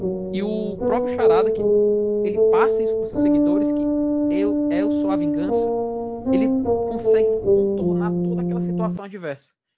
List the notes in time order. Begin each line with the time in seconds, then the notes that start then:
0.00 F#3
0.81 B3
1.18 A3
1.57 G#3
2.34 A3
3.14 D4
5.48 A#3
6.25 C4
6.64 A#3
7.03 A3
7.45 G3
7.80 F3